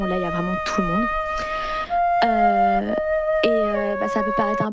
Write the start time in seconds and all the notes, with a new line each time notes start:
0.00 D#5
1.88 F5
2.82 D#5
3.74 C#5